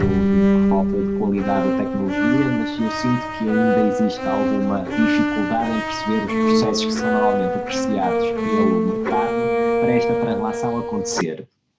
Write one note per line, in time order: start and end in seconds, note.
0.00 1.39 G3
1.40 2.08 C4
2.08 2.78 D4
2.78 3.47 D#4
3.47 4.16 B3
4.16 4.86 C4
4.90 5.60 D4
5.60 6.28 D#4
6.28 6.98 A3
6.98 7.68 B3
7.68 8.02 C4
8.02 8.36 A#3
8.36 9.06 A3
9.08 11.18 A#3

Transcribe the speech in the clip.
ou de, por falta de qualidade da tecnologia, mas eu sinto que ainda existe alguma dificuldade em perceber os processos que são normalmente apreciados pelo mercado para esta translação acontecer.